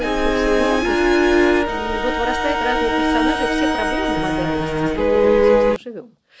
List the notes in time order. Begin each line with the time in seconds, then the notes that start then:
0.00 C4 D#4 G#4 G#5
0.81 D4 F4 A#4
1.66 D#4 F#5
4.16 D#3
4.95 G#3 G#4 B4